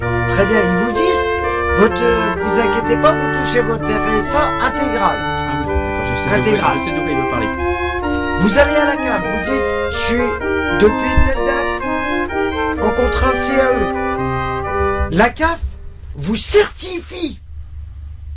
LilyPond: <<
  \new Staff \with { instrumentName = "oboe" } { \time 4/4 \tempo 4 = 127 d''2 c''4 d''4 | c''4 ais'4 a'2 | d''4 e''4 fis''2 | g''1 |
gis''4 ais''4 g''4 gis''8 g''8 | f''2 g''4 a''4 | ais''4 gis''4 g''4 f''4 | g''8 f''8 dis''8 d''8 dis''4 d''4 | }
  \new Staff \with { instrumentName = "trumpet" } { \time 4/4 ais'2 c''4. ais'8 | a'4 g'4 fis'2 | a'1 | b'2 c''2~ |
c''4 ais'2 dis''4~ | dis''4 d''8 c''8 ais'4 c''4 | d''4 c''4 ais'8 c''8 d''4~ | d''4. b'8 c''4 b'4 | }
  \new Staff \with { instrumentName = "saxophone" } { \time 4/4 f'1~ | f'8 e'8 d'2. | fis'4 e'4 d'2~ | d'2 e'8 f'8 g'8 e'8 |
f'2 dis'2 | c''4 ais'8 gis'8 g'8 f'8 dis'4 | f'4 dis'8 f'8 g'8 a'8 ais'8 gis'8 | g'1 | }
  \new Staff \with { instrumentName = "tuba" } { \time 4/4 ais,4 ais4 a4 ais4 | f4 g4 d2 | d'4 cis'4 d'4 d4 | g2 c'8 d'8 e'8 c'8 |
f'4 d'4 dis'8 d'8 c'8 ais8 | gis4 ais4 dis'8 d'8 c'4 | ais4 c'8 d'8 dis'4 ais4 | b4 c'4 c4 g4 | }
>>